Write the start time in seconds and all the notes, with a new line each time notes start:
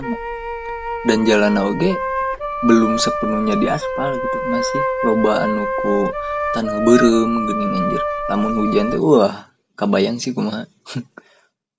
0.01 A#4
1.89 C5
2.39 D5
3.81 C5
6.12 D5
6.63 D#5
7.10 D5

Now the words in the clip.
mah. Dan jalan oge belum sepenuhnya di aspal gitu masih loba anuku tanah berem gini anjir lamun hujan tuh wah kabayang sih kumaha.